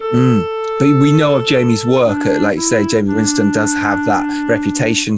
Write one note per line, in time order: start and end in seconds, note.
0.00 2.02 A4
2.04 2.53 D4
2.53 3.04 E4
3.04 5.07 D4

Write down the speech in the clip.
Mm. But we know of Jamie's work. uh, Like you say, Jaime Winstone does have that reputation.